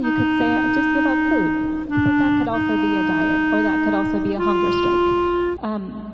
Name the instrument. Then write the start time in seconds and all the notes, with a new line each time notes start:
clarinet
0.00 D#4
1.87 D4
2.49 D#4
4.36 F4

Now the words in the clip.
you could say just give up food, but that could also be a diet, or that could also be a hunger strike. Um,